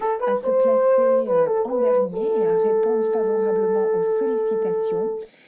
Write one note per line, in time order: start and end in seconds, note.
0.00 0.20 A4
0.20 0.41 B4
0.43 1.26 C5
1.26 1.46 B4
1.46 1.67 A4
1.68 2.10 B4
2.12 5.29 A4